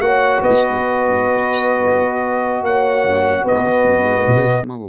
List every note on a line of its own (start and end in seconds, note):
0.00 0.40 A#3
0.00 4.64 F#4
0.00 0.42 C#5
0.00 0.41 F#5
0.41 2.62 B3
0.41 2.63 B4
0.41 2.64 D#5
2.62 3.43 A#3
2.62 3.45 C#5
2.62 3.45 F#5
3.43 4.24 B3
3.43 4.64 B4
3.43 4.64 D#5
4.26 4.64 B2